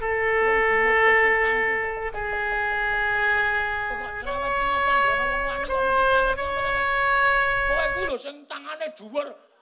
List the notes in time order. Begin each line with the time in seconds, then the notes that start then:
0.00 A4
2.13 G#4
4.25 C#5
5.68 C5
6.36 C#5